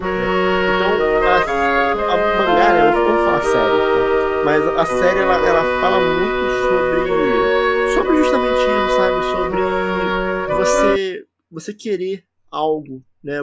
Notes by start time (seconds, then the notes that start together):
0.00 F#3 F#4 A#4 C#5
0.95 D#3 D#5
1.20 C5
1.44 C#3 G#4 C#5 F5
1.93 G#3 C5 D#5
2.44 A3 F4 F5
2.92 A#3 A#4 D5
3.40 D#3 G4 D#5
4.87 B2 F#4 B4
5.12 C#3
5.38 D#3
5.59 B2
6.60 B3
7.04 A#3 C#5
8.03 B3 B4 D#5
9.49 F#3 A#4
9.55 C#5
10.47 B3 B4 D5
10.72 C#4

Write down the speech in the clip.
Né? Então, a, a mangá, né? Vou, falar série, tá? Mas a série, ela, ela fala muito sobre sobre justamente isso, sabe? Sobre você você querer algo, né?